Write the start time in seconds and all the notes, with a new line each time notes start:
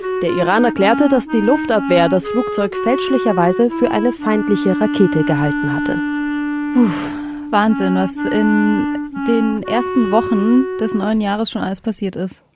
0.00 F#4
0.25 F4
0.50 D#4
0.73 C#4
1.25 D#4
1.71 C#4
2.21 G#4
2.70 F#4
3.66 E4
4.18 D4
7.63 C#4
8.13 D4
9.09 C#4
9.61 F#4